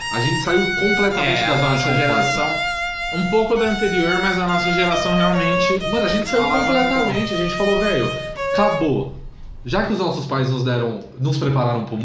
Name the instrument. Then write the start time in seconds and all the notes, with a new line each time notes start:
violin
0.00 A#5
0.46 F#5
1.10 F5
3.56 F#5
4.48 F5
4.91 D#5
5.33 C#5
5.80 D#5
6.25 F5
7.13 D#5
8.36 C#5